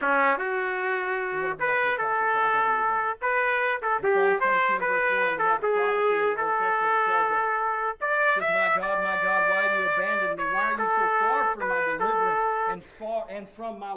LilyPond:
\new Staff \with { instrumentName = "trumpet" } { \time 4/4 \tempo 4 = 150 cis'4 fis'2. | b'4 a'2. | b'4. a'8 g'4 c''4 | b'4. a'8 gis'2 |
a'1 | d''4 e''4 d''2~ | d''2 cis''4 a'4~ | a'4 b'4 a'2 | }